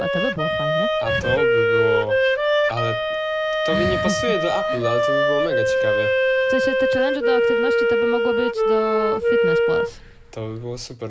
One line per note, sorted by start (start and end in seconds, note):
0.00 0.34 C#5
0.37 1.04 D#5
1.04 1.21 C#5
1.22 1.36 C5
1.36 2.05 A#4
2.07 2.36 C5
2.36 2.70 D5
2.75 4.80 D#5
4.80 5.48 D5
5.48 7.18 C5
7.20 8.54 A#4
8.54 9.20 A4
9.20 9.89 A#4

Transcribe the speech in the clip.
a to by było fajne. A to by było... Ale to by nie pasuje do Apple, ale to by było mega ciekawe. W sensie te challenge do aktywności to by mogło być do Fitness Plus. To by było super.